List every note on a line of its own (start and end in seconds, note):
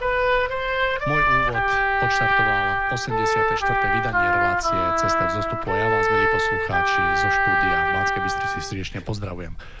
0.00 0.49 B4
0.49 0.99 C5
0.99 1.51 D5
1.53 3.08 G4
3.09 3.60 A4
3.60 4.12 G4
4.12 4.62 F4
4.62 5.65 E4
5.67 6.71 A4
6.71 8.77 G4